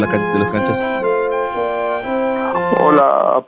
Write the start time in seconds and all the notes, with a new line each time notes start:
0.00 F3 F4 G#4 G#5
0.52 C4 C5 G5
0.79 E4
1.00 A3 F4 F5
1.31 G5
1.54 A#3 D5
2.02 C4 E4 C5
2.53 F3 F4 A5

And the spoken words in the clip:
la de las canchas? Hola,